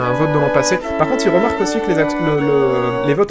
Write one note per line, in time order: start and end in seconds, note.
0.00 0.82 B3
0.00 0.79 D4
0.00 0.80 B4
0.00 0.79 G#5
0.79 1.61 C#4
0.79 1.56 E4
0.79 1.98 A4
0.79 1.58 E5
1.56 2.35 D4
1.56 2.38 D4
1.56 3.16 F#5
1.98 2.38 B4
2.38 3.17 A#3
2.38 3.18 C#4
2.38 3.17 C#5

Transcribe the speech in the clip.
un vote dans l'an passé. Par contre, il remarque aussi que les, les votes